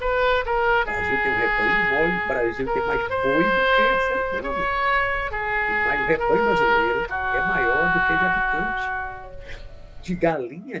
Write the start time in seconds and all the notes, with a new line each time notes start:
0.00 B4
0.45 A#4
0.85 G#4
2.66 A#4
3.09 C5
4.43 C#5
5.31 G#4
6.19 A#4
7.09 F#4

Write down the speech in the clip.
O Brasil tem um rebanho mole, o Brasil tem mais boi do que ser humano. Tem mais, o rebanho brasileiro é maior do que de habitantes de galinha,